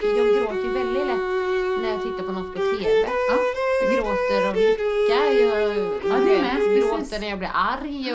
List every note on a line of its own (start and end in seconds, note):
0.00 0.49 G#4
0.50 2.55 F#4
2.55 2.80 G4
2.83 3.07 A4
3.07 3.54 B4
3.54 4.04 C5
4.04 4.53 B4
4.54 4.77 A4
4.77 6.00 G#4
6.01 6.51 G4
6.55 7.04 G#4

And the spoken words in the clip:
Jag gråter ju väldigt lätt när jag tittar på något på TV. Ja. Jag gråter av lycka. Jag Ja, det med, gråter precis. när jag blir arg.